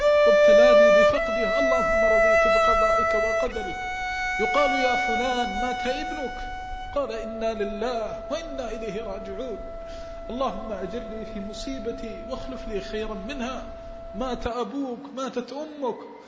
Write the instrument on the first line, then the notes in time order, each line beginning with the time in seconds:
violin
0.00 D5
1.15 E5
3.51 F#5
6.97 E5